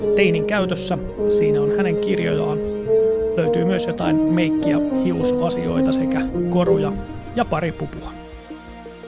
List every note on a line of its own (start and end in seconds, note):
0.00 0.57 G#3
0.57 1.15 F#3
1.17 2.85 G#3
2.85 3.42 A3
3.42 4.00 A#3
4.02 4.60 D#4
4.61 4.89 D4
4.89 5.18 C4
5.19 5.74 B3
5.74 6.32 C4
6.33 6.62 F3
6.64 6.93 G3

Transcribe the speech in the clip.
teinin käytössä. Siinä on hänen kirjojaan. Löytyy myös jotain meikki- ja hiusasioita sekä koruja ja pari pupua.